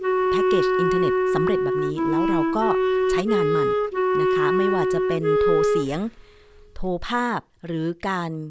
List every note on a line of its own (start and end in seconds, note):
0.00 1.93 F#4
1.93 2.57 E4
2.57 3.23 F#4
3.24 3.89 G#4
3.92 5.19 F#4
5.19 5.85 G#4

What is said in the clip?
แพ็กเกจอินเทอร์เน็ตสำเร็จแบบนี้ แล้วเราก็ใช้งานมันนะคะ ไม่ว่าจะเป็นโทรเสียงโทรภาพ หรือการ